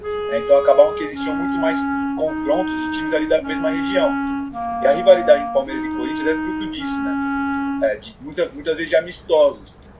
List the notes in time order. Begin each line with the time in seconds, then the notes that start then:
0.00 G#4
1.12 C#4
2.23 D#4
3.40 C#4
4.51 A#3
5.66 D#4
6.76 C#4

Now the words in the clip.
Né? Então acabavam que existiam muito mais confrontos de times ali da mesma região. E a rivalidade entre Palmeiras e Corinthians é fruto disso, né? É, de, muita, muitas vezes de amistosos.